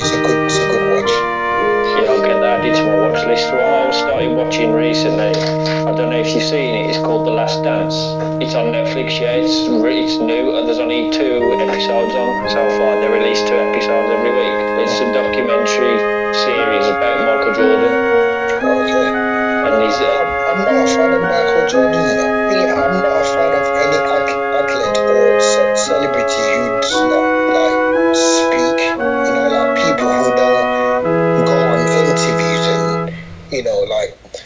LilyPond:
<<
  \new Staff \with { instrumentName = "trumpet" } { \time 4/4 \tempo 4 = 58 dis''4 d''4 dis''4 f''4 | g''1~ | g''2. ais''4 | gis''2. dis''4 |
f''4 fis''4 gis''8 fis''8 f''4~ | f''8 fis''8 gis''4 f''2 | dis''4 e''4 fis''4 gis''4 | fis''8 e''8 dis''4 e''2 | }
  \new Staff \with { instrumentName = "horn" } { \time 4/4 ais'1~ | ais'1~ | ais'1 | c''1 |
cis''2 dis''4 cis''4~ | cis''4 dis''4 cis''2 | c''4 cis''4 b'2 | cis''4 b'2. | }
  \new Staff \with { instrumentName = "trombone" } { \time 4/4 g'4 f'4 dis'4. d'8 | dis'1~ | dis'1~ | dis'2. gis'4~ |
gis'4 ais'4 gis'2 | ais'4 gis'2.~ | gis'2 fis'4 e'4 | cis'4 fis'4 gis'2 | }
  \new Staff \with { instrumentName = "tuba" } { \time 4/4 dis8 g8 ais8 gis8 g8 dis8 ais4 | dis1~ | dis4 dis'2 g4 | gis1 |
cis'4 c'8 ais8 c'4 cis'4 | c'8 ais8 c'4 cis'2 | gis4 cis'4 dis'4 e'4 | ais4 b4 e2 | }
>>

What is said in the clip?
It's a good. It's a good watch. Yeah, I'll get that added to my watch list. What I started watching recently, I don't know if you've seen it. It's called The Last Dance. It's on Netflix. Yeah, it's re- it's new. Uh, There's only two episodes on so far. They release two episodes every week. It's a documentary series about Michael Jordan, Okay. and he's I'm not, I'm not a fan of Michael Jordan, you know. Me, I'm not a fan of any athlete or ce- celebrity who does not like speak. You know, like people who don't go on interviews and you know, like